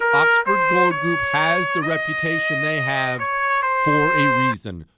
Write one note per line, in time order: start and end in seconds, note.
0.00 0.44 A#4
0.45 0.90 C5
0.90 1.81 C#5
1.81 3.18 D#5
3.18 3.62 C#5
3.62 4.53 C5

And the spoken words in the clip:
Oxford Gold Group has the reputation they have for a reason.